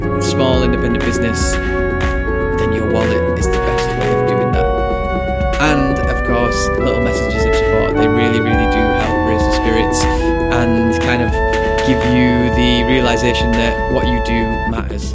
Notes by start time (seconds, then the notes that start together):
0.00 F3 C#4 G#4 C#5
1.12 F#3 F#4
2.24 A4
2.84 F3 B4
3.39 F#3 F#4 A#4
3.96 G#3 B4
4.52 A#3 C#5 F#5
5.09 F#3
5.65 B3 D5
6.23 G4 B4
6.79 C#4 E5
7.33 A4
7.91 D4 F#4 F#5
8.48 B4 G5
9.03 D#4 C5 A5
9.62 B4
10.18 E4 G#5
11.29 A3 C#5 A5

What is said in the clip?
small independent business then your wallet is the best way of doing that and of course little messages of support. They really really do help raise the spirits and kind of give you the realization that what you do matters.